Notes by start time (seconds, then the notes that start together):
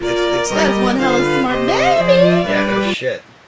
0.00 A#3 F4 A#4 D5
0.46 G3 G4 D#5
0.97 D3 F4 C5 F5
1.20 B4
1.45 C3 G4 C5 D#5
1.98 F3 G#4 D5
2.20 F4
2.43 G3 D4 B4
2.71 G4
2.84 F4